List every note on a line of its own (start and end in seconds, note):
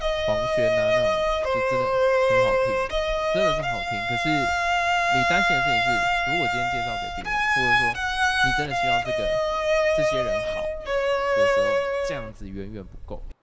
0.00 1.44 D#5
1.44 2.89 C5
2.90 3.62 D#5
3.62 7.24 F5
7.24 7.94 G#5
7.94 8.66 F#5
8.69 9.04 F5
9.04 10.85 D#5
10.85 12.30 C#5